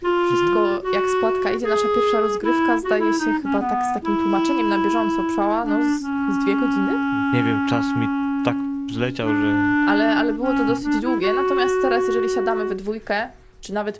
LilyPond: \new Staff \with { instrumentName = "clarinet" } { \time 4/4 \tempo 4 = 150 f'2 fis'2 | gis'2 e'4 fis'8 e'8 | dis'8 cis'8 b4 e'2~ | e'2 d'4 cis'4~ |
cis'1~ | cis'2. d'4~ | d'2 cis'4 d'8 e'8 | fis'1 | }